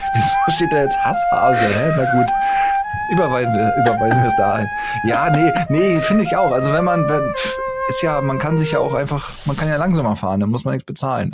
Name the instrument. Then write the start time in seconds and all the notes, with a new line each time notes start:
flute
0.00 G5
0.55 G#5
0.85 G5
1.12 F5
1.71 D#5
1.99 F5
2.26 G5
2.82 G#5
3.42 F5
3.96 G5
4.53 G#5
5.08 F5
5.66 D#5
6.24 F5
6.50 D#5
6.77 D5
7.33 C5
8.47 A#4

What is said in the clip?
Wieso steht da jetzt Hasshase? Hä? Na gut. Überweisen wir, überweisen wir es da ein. Ja, nee, nee, finde ich auch. Also wenn man, wenn, pff, ist ja, man kann sich ja auch einfach, man kann ja langsamer fahren, dann muss man nichts bezahlen.